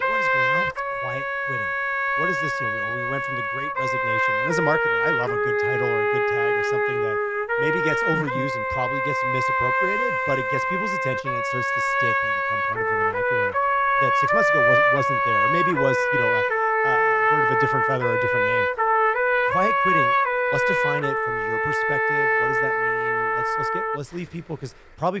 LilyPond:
\new Staff \with { instrumentName = "trumpet" } { \time 4/4 \tempo 4 = 80 c''4 cis''2.~ | cis''4 c''4 ais'4 gis'4~ | gis'2 ais'4 c''4~ | c''2. cis''4~ |
cis''4 a'8 b'8 cis''4 d''4 | cis''4 b'4 a'2 | b'4 a'8 b'8 cis''4 b'4 | a'1 | }